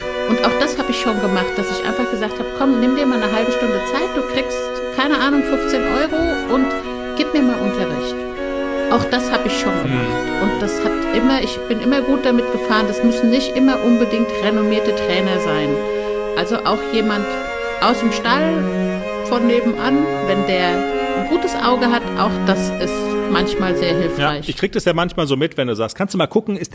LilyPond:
<<
  \new Staff \with { instrumentName = "violin" } { \time 4/4 \tempo 4 = 79 d''4 fis''2 dis''4~ | dis''2. e''4 | fis''8 e''8 dis''2 cis''4 | dis''8 e''8 fis''4 e''4 dis''4~ |
dis''1~ | dis''2 f''2 | dis''2 f''2~ | f''4 dis''2 cis''4 | }
  \new Staff \with { instrumentName = "violin" } { \time 4/4 b'4 cis''8 b'8 cis''4 b'4~ | b'2. gis'4 | fis'1~ | fis'4 b'8 ais'8 gis'8 ais'8 b'4~ |
b'2 c''2~ | c''2 cis''2~ | cis''4 c''4 cis''4 gis'4 | ais'2 gis'2 | }
  \new Staff \with { instrumentName = "viola" } { \time 4/4 fis'1~ | fis'2. e'4 | cis'4 b2 cis'4 | b8 cis'8 dis'4 e'4 fis'4~ |
fis'2 gis'2~ | gis'2. ais'4~ | ais'4 gis'2 cis'4~ | cis'2 c'4 f'4 | }
  \new Staff \with { instrumentName = "cello" } { \time 4/4 b4 ais2 b4~ | b2. cis'4 | ais4 b2 ais4 | b4 b,4 cis'4 b4~ |
b2 gis2~ | gis2 cis'8 c'8 ais8 gis8 | fis4 gis4 cis4 cis'8 c'8 | ais8 gis8 fis4 gis4 cis4 | }
>>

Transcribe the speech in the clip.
Und auch das habe ich schon gemacht, dass ich einfach gesagt habe, komm, nimm dir mal eine halbe Stunde Zeit, du kriegst, keine Ahnung, 15 Euro und gib mir mal Unterricht. Auch das habe ich schon gemacht. Mhm. Und das hat immer, ich bin immer gut damit gefahren. Das müssen nicht immer unbedingt renommierte Trainer sein. Also auch jemand, aus dem Stall von nebenan, wenn der ein gutes Auge hat, auch das ist manchmal sehr Ja, hilfreich. ich krieg das ja manchmal so mit, wenn du sagst, kannst du mal gucken, ist